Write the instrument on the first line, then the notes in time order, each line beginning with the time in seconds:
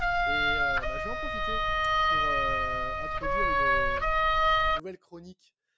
oboe
0.00 F5
0.81 D#5
3.21 C#5
4.00 D#5